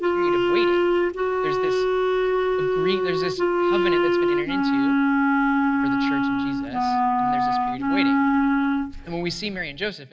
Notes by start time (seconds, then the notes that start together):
0.00 F4
1.14 F#4
3.36 F4
4.45 C#4
6.71 B3
7.78 C#4